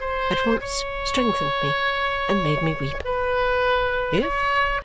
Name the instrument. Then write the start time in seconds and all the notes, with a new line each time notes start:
oboe
0.00 C5
0.60 C#5
3.04 B4
4.21 C#5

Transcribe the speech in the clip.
at once strengthened me and made me weep. "If,